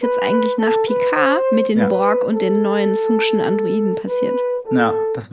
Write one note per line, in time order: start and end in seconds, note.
0.01 0.58 B4
0.58 0.87 A4
0.87 1.14 B4
1.14 1.72 C5
1.76 2.32 B4
2.32 4.06 A4
4.06 4.64 B4
4.65 5.23 A4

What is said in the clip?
jetzt eigentlich nach Picard mit den Ja. Borg und den neuen Sungschen Androiden passiert. Ja, das